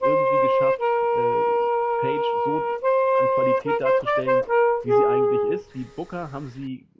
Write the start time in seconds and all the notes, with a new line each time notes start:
0.00 C5
0.78 A#4
2.81 C5
3.64 A#4
3.82 C5
4.04 D5
4.25 C5
4.46 A#4
4.84 G#4